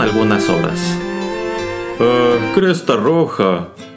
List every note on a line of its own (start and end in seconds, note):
0.00 0.67 E4
0.00 0.65 G4
0.00 0.67 G5
0.67 0.99 F3
0.67 1.99 F4
0.67 2.29 C5
0.67 1.96 A5
1.01 1.30 G3
1.30 1.62 A3
1.62 1.95 A#3
1.95 2.60 C4
1.95 2.60 E4
1.95 2.60 G5
2.29 2.60 A#4